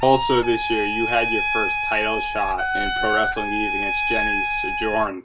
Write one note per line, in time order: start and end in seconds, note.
0.00 0.42 A#5
0.42 2.54 G#5
2.57 3.36 F#5
3.36 5.05 G#5